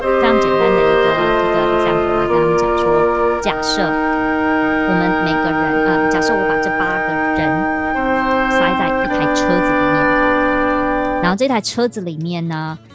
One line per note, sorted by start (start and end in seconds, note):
0.00 0.58 C4
0.00 1.15 G4
0.00 2.26 C5
0.00 2.28 D#5
0.58 1.14 A#3
1.15 2.27 A3
1.15 3.41 F4
2.27 3.40 A#3
2.27 7.94 A#4
2.27 3.41 D5
3.42 9.05 D#4
3.42 5.69 D#4
3.42 11.33 G5
5.69 6.83 D#3
6.83 7.95 D#4
7.94 9.07 C4
7.94 9.07 C5
9.05 11.33 B3
9.05 11.31 D4
9.05 11.33 D5